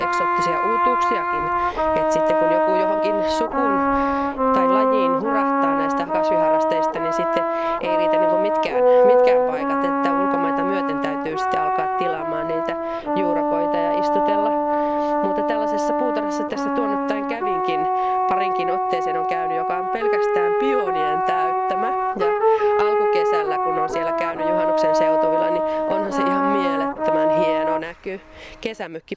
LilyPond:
\new Staff \with { instrumentName = "trombone" } { \time 4/4 \tempo 4 = 69 f'2 dis'2 | cis'4 c'4 cis'4 dis'4 | e'4 dis'4 b4 cis'4~ | cis'4 fis'4 e'4 d'4~ |
d'2. cis'4 | fis'2. gis'4 | fis'4. gis'16 a'16 gis'4 fis'8 e'8 | dis'2 cis'4 dis'4 | }